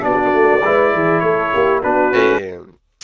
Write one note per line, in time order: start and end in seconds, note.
0.00 0.33 B3
0.00 0.59 D4
0.00 1.19 D5
0.06 0.63 F#4
0.33 0.63 A3
0.63 0.93 G#3
0.63 1.82 E4
0.63 0.93 B4
0.93 1.22 E3
0.93 1.22 G#4
1.19 1.52 A3
1.19 1.52 A4
1.19 1.79 C#5
1.52 1.84 A#3
1.52 1.81 G4
1.81 2.13 B3
1.81 2.12 D4
1.81 2.38 F#4
1.81 2.38 B4
2.12 2.38 A3
2.12 2.38 C#4